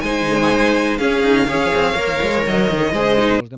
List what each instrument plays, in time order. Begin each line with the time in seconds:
0.00 cello G#3, viola D#4, violin C5 G#5
0.97 viola C#4, cello C#4, violin G#4 F5
1.22 cello D#4
1.46 cello C#4, viola G#4, violin C#5
1.74 cello C4
1.93 cello A#3, viola A#4
2.22 cello G#3
2.46 cello F#3, violin D#5
2.70 cello D#3
2.92 cello G#3, viola G#4, violin C5
3.18 viola D#4